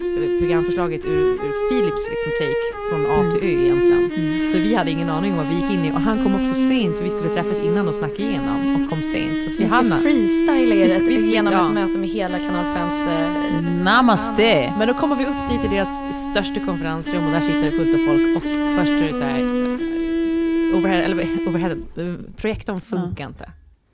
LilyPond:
\new Staff \with { instrumentName = "viola" } { \time 4/4 \tempo 4 = 88 f'4. fis'8 gis'4 ais'4 | gis'4 f'4 dis'4 cis'4~ | cis'4 c'4 gis2 | cis'4 dis'4 e'2~ |
e'2 d'2 | cis'1~ | cis'4 d'4 e'4 d'4 | b4 e'2. | }